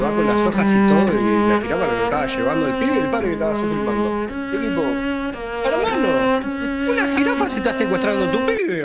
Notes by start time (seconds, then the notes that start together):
0.00 G#3
0.54 G3
1.09 G#3
1.61 A#3
2.12 C4
3.21 G#3
4.29 C#4
5.33 A#3
5.90 C4
6.42 C#4
7.47 C4